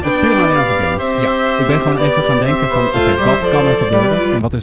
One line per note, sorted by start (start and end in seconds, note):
0.00 1.00 B3
0.00 0.51 D4
0.00 0.97 D5
0.00 0.51 G5
0.51 2.94 G4
0.51 0.99 F5
0.97 1.96 C4
0.97 1.95 C5
0.97 1.96 E5
1.96 2.43 B3
1.96 2.45 D5
1.96 2.46 D5
2.43 2.67 C4
2.43 3.92 C5
2.43 2.92 E5
2.69 2.92 B3
2.92 3.16 A3
2.92 3.16 F4
2.92 3.16 F5
3.16 3.40 G3
3.16 3.40 G4
3.16 3.43 E5
3.40 3.88 F3
3.40 3.90 A4
3.40 4.39 D5
3.91 4.39 G3
3.91 4.16 G4
3.91 4.39 B4
4.18 4.39 F4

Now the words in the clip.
eh, puur en alleen over games. Ja. Ik ben gewoon even gaan denken van, oké, wat kan er gebeuren en wat is